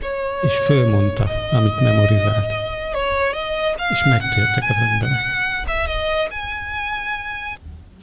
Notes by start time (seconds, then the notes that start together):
0.02 C#5
1.26 D#5
2.94 C#5
3.33 D#5
3.78 F5
4.20 F#5
4.61 G#5
5.02 F#5
5.67 E5
5.86 D#5
6.30 G#5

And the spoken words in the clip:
és fölmondta, amit memorizált. És megtértek az emberek.